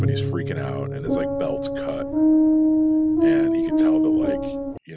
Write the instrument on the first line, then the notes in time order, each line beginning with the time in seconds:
tuba
0.00 C#3
1.07 C#4
2.11 D#4
3.17 E4
3.68 D#4
4.23 C#4